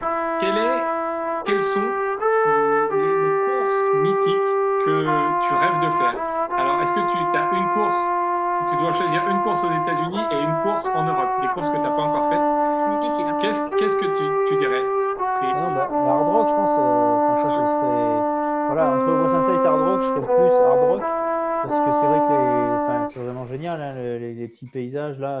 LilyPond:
\new Staff \with { instrumentName = "trombone" } { \time 4/4 \tempo 4 = 83 e'2 g'4 a'4 | g'2. f'4~ | f'8 e'8 f'2.~ | f'2 e'4 fis'4 |
d'2. g'4~ | g'4 fis'4 d'2~ | d'2 c'2 | b4 e'4 d'2 | }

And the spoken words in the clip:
quelle est, quelles sont ou les, les courses mythiques que tu rêves de faire? Alors, est-ce que tu as une course, si tu dois choisir une course aux États-Unis et une course en Europe, des courses que tu n'as pas encore faites, C'est difficile. hein. qu'est-ce, qu'est-ce que tu, tu dirais? Et- Ah non, bah, la hard rock, je pense, euh, enfin ça, ce serait voilà entre West Side et hard rock, je serais plus hard rock parce que c'est vrai que les, enfin c'est vraiment génial, hein, les, petits paysages là,